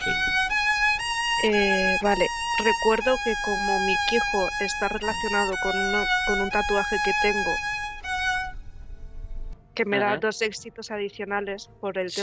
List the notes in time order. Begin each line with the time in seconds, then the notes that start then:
0.00 F#5
0.49 G#5
0.99 A#5
1.52 G#5
2.04 A#5
3.00 G#5
5.01 A#5
5.52 F#5
6.50 G#5
8.03 F#5